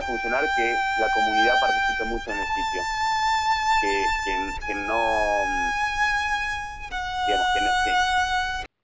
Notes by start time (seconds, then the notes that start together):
0.00 G5
2.27 A5
4.60 G#5
6.91 F#5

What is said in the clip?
a funcionar que la comunidad participe mucho en el sitio, que, que, que no digamos, que,